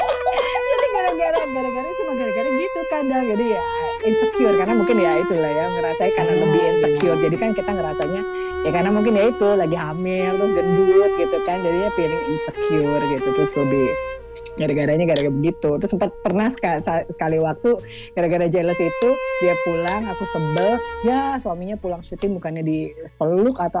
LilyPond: \new Staff \with { instrumentName = "violin" } { \time 4/4 \tempo 4 = 90 b'2 c''2~ | c''4 ais'4 a'8 g'8 f'4 | ais'4 a'4. g'8 fis'4~ | fis'2.~ fis'16 g'8.~ |
g'4~ g'16 ais'4. gis'8 ais'8 g'16~ | g'16 c''4 ais'2~ ais'8.~ | ais'1 | c''2 ais'2 | }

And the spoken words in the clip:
Jadi gara-gara gara-gara itu cuma gara-gara gitu kadang. Jadi ya insecure. Karena mungkin ya itulah ya ngerasain karena ah, lebih insecure. Iya. jadi kan kita ngerasanya ya karena mungkin ya itu lagi hamil terus gendut gitu kan. Jadinya feeling insecure gitu terus lebih gara-garanya gara-gara begitu. Terus sempat pernah sekali, sekali waktu gara-gara jealous itu dia pulang aku sebel ya suaminya pulang syuting bukannya di peluk atau